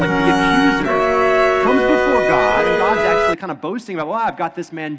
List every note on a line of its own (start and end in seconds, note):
0.00 0.83 F#3
0.00 0.84 C#4
0.00 0.83 A#4
0.00 0.84 F#5
0.83 1.66 A#3
0.83 2.51 F#4
0.83 1.67 C#5
0.83 1.66 E5
1.66 2.52 B3
1.66 3.34 B4
1.66 2.91 D#5
2.53 2.93 A#3
2.53 3.34 G#4
2.93 3.34 G#3
2.93 3.34 E5